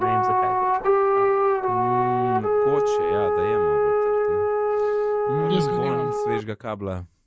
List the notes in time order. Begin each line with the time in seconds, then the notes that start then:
0.00 F#4
0.84 G4
1.62 F#4
2.42 G#4